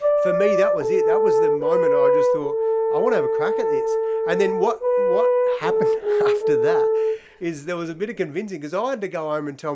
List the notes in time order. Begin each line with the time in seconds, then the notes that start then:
0.00 D5
0.81 A4
1.60 B4
2.41 A4
4.80 B4
5.61 A4
6.02 G#4
6.40 A4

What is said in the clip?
For me, that was it. That was the moment I just thought I want to have a crack at this. And then what what happened after that is there was a bit of convincing because I had to go home and tell